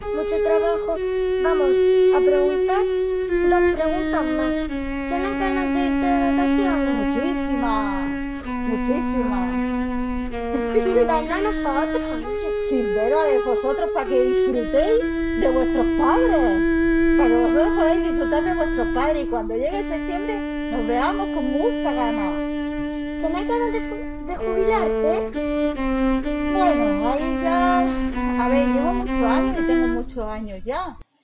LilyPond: \new Staff \with { instrumentName = "viola" } { \time 4/4 \tempo 4 = 64 gis'4 fis'2~ fis'8 f'8 | dis'4 cis'2.~ | cis'4 b2 ais4 | dis'4 gis'2 fis'8 dis'8 |
e'1~ | e'4 d'2.~ | d'2 a4 d'8 c'8 | d'4 c'4 b4 c'8 e'8 | }